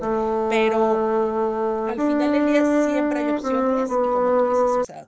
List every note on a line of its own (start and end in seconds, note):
0.00 1.94 A3
1.96 3.41 D4
3.42 3.88 C4
3.88 4.85 B3